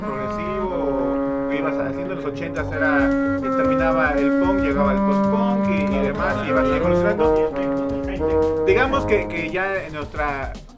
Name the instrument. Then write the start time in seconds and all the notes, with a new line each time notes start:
bassoon
0.00 G#3
0.67 C#3
2.72 C#4
3.40 C4
4.07 C#4
4.74 G3
6.12 G#3
6.46 C4
6.81 F3
7.16 D#3
7.49 C#3
8.18 D#3
8.87 G#2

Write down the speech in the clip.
progresivo, o, o ibas haciendo en los 80 era, eh, terminaba el punk, llegaba el post-punk y, y demás, y ibas evolucionando. Y el techno, el high techno. Digamos que, que ya en nuestra